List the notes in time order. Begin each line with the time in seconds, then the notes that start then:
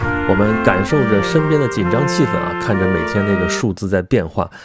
0.00 A#3 D4 F4 A#4
0.45 A3 C4 C5
0.87 G3 G4 A#4 D5
1.14 F3
1.34 D#3 C5
1.80 F3 F4 A4
2.71 A#3 A#4 D5
2.94 A3
3.14 G3 G4 D#5